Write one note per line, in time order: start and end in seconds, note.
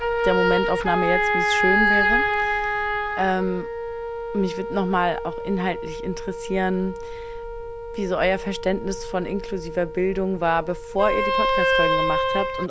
0.00 0.84 A#4
0.84 3.36 G#4
3.36 10.97 A#4
10.98 12.66 C5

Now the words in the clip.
der Momentaufnahme jetzt, wie es schön wäre. Ähm, mich würde nochmal auch inhaltlich interessieren, wie so euer Verständnis von inklusiver Bildung war, bevor ihr die Podcast-Folgen gemacht habt und